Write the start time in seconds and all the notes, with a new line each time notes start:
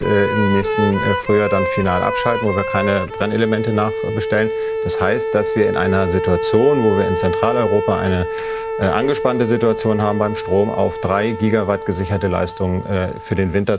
0.02 B4
0.62 A4
0.92 B4
1.24 C5
1.84 B4
2.45 C5
3.09 A4